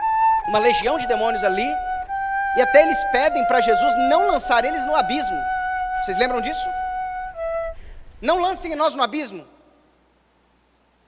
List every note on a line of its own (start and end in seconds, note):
0.00 0.41 A5
0.42 0.83 G#5
0.83 2.06 F#5
2.07 3.27 G5
3.27 4.39 F5
4.40 7.33 F#5
7.33 7.74 E5